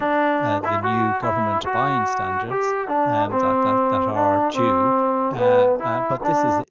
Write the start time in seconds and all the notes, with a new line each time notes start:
0.00 D4
0.64 E4
0.83 F#4
1.22 E4
1.65 F#4
2.50 G4
2.88 D4
3.31 C4
4.14 D4
4.53 C4
5.38 B3
5.79 E4
6.22 D4